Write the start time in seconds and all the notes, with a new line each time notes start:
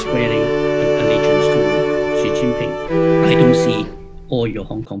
0.00 D3 F#4 A4 D5
2.87 E3 E4 G4 B4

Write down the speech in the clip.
swearing allegiance to Xi Jinping. I don't see all your Hong Kong